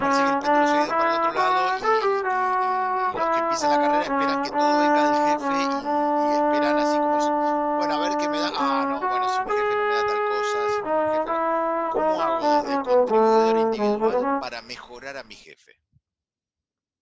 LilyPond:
\new Staff \with { instrumentName = "trombone" } { \time 4/4 \tempo 4 = 133 cis'4 d'4 e'4 fis'4 | a'8 g'8 fis'2 e'4 | d'4 cis'4 d'2 | cis'4 d'2.~ |
d'2. cis'4 | fis'4 gis'2. | dis'4 e'4. dis'8 e'8 d'8 | cis'8 b8 a4. gis8 a16 b16 cis'8 | }